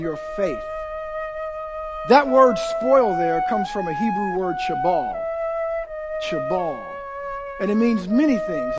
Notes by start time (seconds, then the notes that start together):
0.00 D#5
2.22 E5
2.94 F#5
3.64 G#5
4.40 F#5
5.12 E5
5.86 D#5
6.57 C#5
8.07 D#5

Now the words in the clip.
your faith. That word spoil there comes from a Hebrew word chabal. Chabal. And it means many things.